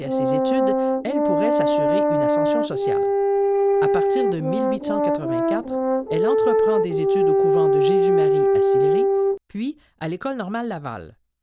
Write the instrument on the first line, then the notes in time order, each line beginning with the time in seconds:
horn
0.00 C4
1.04 D4
2.70 G4
4.37 C4
4.80 D4
5.20 E4
5.62 C4
6.06 A4
6.89 G4